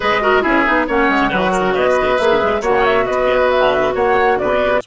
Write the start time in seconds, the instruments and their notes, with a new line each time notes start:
0.00 bassoon G#3, clarinet G#4, oboe B4, flute D#5
0.21 clarinet F#4, oboe A#4
0.42 bassoon C#4, clarinet E4, oboe G#4, flute E5
0.65 bassoon B3, clarinet D#4
0.87 bassoon A#3, clarinet C#4, oboe C#5, flute F#5
1.09 bassoon G#3
1.30 bassoon F#3, clarinet F#4, oboe B4
1.51 oboe A#4
1.74 bassoon B3, oboe B4, flute D#5
2.18 bassoon A#3, clarinet G#4, flute E5
2.43 bassoon G#3
2.61 bassoon A#3, clarinet F#4, oboe C#5, flute F#5
2.85 flute E5
3.06 bassoon B3, oboe B4, flute D#5
3.50 flute E5
3.94 bassoon A#3, oboe C#5, flute F#5
4.38 bassoon B3, oboe B4, flute D5